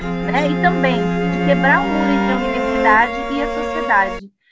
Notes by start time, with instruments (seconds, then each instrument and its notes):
0.00 cello F3, viola C4, violin G#4 F5
1.21 viola C#4
1.78 cello G3, violin A#4
2.37 cello A3, viola C4, violin C5
2.98 viola A#3, cello A#3, violin C#5